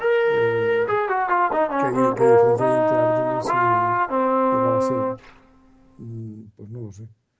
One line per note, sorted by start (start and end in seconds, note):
0.00 0.86 A#4
0.88 1.08 G#4
1.08 1.29 F#4
1.29 1.50 F4
1.52 1.70 D#4
1.70 1.91 C#4
1.94 2.15 C4
2.16 2.58 A#3
2.58 3.44 D#4
3.47 4.09 F4
4.09 5.17 C4